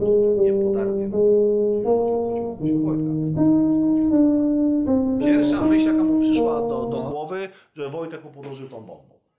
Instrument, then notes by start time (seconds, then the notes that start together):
tuba
0.00 G#3
0.36 G3
1.11 G#3
1.84 A#3
2.59 D#3
3.36 D#4
4.10 D4
4.86 C4
5.21 D4
5.60 D#4
6.35 A#3